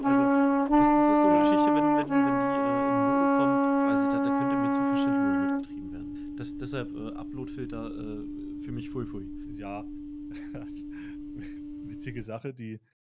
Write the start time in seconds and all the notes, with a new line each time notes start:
0.00 C#4
0.68 D4
2.05 C#4
5.61 D4